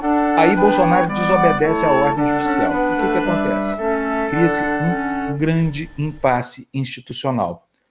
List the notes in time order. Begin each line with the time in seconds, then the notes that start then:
0.00 D4 A4 F#5
0.55 B3 B4 G5
0.80 C#5
1.06 G3 B3 D5 F#5
1.61 A3 E4 C#5 A5
2.15 D4 A4 F#5
2.44 C#4
2.69 B3 B4
2.96 A3
3.23 G3 E5
3.77 A3 C#4 A4
4.30 D3 D4 F#5
4.84 C#4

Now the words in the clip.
Aí Bolsonaro desobedece à ordem judicial. O que, que acontece? Cria-se um grande impasse institucional.